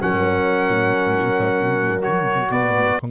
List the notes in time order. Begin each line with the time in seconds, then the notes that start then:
0.00 F#3 C#4 A#4 F#5
2.01 F#4 C#5
2.50 B3 B4 D5